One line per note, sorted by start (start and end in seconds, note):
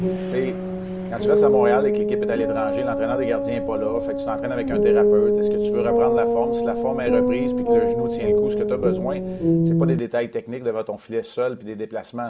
0.00 1.18 F#3
1.18 2.35 G#3
2.35 4.70 C#4
4.71 5.87 G#3
5.87 7.05 A#3
7.07 7.65 B3
7.65 8.20 A#3
8.20 8.79 G#3
8.82 9.40 F#3
9.40 9.99 E3